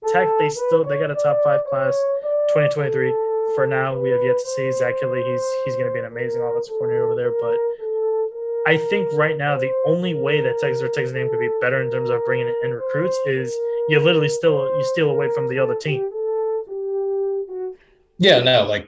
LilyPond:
\new Staff \with { instrumentName = "horn" } { \time 4/4 \tempo 4 = 108 a'4 b'8 cis''8 d''4 cis''4 | d''4 a'2 b'4 | c''2. ais'4 | a'4 ais'4 a'4 ais'4~ |
ais'4 c''4 ais'2 | a'4 ais'2 c''4 | ais'2 c''4 ais'4 | a'8 g'8 a'4 g'4. fis'8 | }